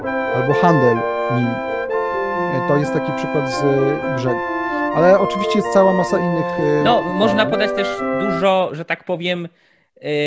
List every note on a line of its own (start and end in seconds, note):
0.00 0.24 C4
0.00 0.48 E4
0.00 0.94 C5
0.00 0.49 G5
0.27 0.48 A#3
0.48 0.95 A3
0.48 1.41 F4
0.48 0.95 A5
0.94 1.41 A#3
0.94 1.41 D5
0.94 1.89 G5
1.41 1.65 C4
1.41 1.88 E4
1.41 4.71 C5
1.68 1.87 A#3
1.87 2.10 A3
1.87 2.83 F4
1.87 2.81 A5
2.12 2.34 G3
2.34 2.81 F3
2.81 3.52 C4
2.81 3.51 E4
2.81 4.22 G5
3.51 3.76 D4
3.51 3.74 F4
3.76 3.99 E4
3.76 4.00 G4
4.01 4.25 C4
4.01 4.25 E4
4.25 4.46 F4
4.25 7.51 F4
4.25 4.91 A5
4.46 4.69 E4
4.69 4.92 D4
4.69 5.16 D5
4.91 5.15 C4
4.91 5.14 A#5
5.15 5.39 A#3
5.15 5.63 D#5
5.15 5.62 C6
5.39 5.62 A3
5.62 6.09 A#3
5.62 6.10 D5
5.62 6.09 A#5
6.09 6.56 F3
6.09 7.03 C5
6.09 7.50 A5
6.57 6.81 F4
6.83 7.06 E4
7.06 7.27 D4
7.06 8.00 D5
7.27 7.50 C4
7.50 7.97 B3
7.50 8.43 G4
7.50 7.73 G5
7.76 7.96 F5
7.96 8.43 C4
7.96 8.22 C5
7.96 8.43 E5
8.22 8.43 E5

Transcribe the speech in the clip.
albo handel nimi. E, to jest taki przykład z brzegu. Ale oczywiście jest cała masa innych. No, można podać też dużo, że tak powiem,